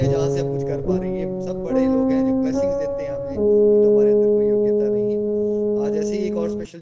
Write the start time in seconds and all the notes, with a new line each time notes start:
0.00 C#3
0.86 F#3
1.69 C4
2.52 C#4
3.35 G#3